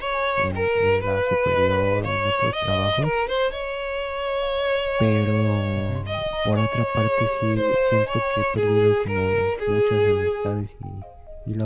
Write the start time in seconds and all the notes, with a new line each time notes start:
0.00 C#5
0.55 A#4
1.00 B4
2.04 C#5
2.53 D#5
3.03 A#4
3.27 C5
3.51 C#5
6.05 D#5
6.55 C#5
7.56 C5
8.06 C#5
8.56 G#4
9.07 A#4
9.59 G#4